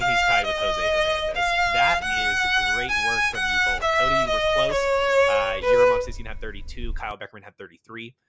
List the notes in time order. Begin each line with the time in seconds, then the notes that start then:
0.00 F5
0.43 D#5
1.35 F5
2.01 F#5
2.88 G#5
3.34 F#5
3.81 E5
4.27 D#5
4.71 C#5
5.61 B4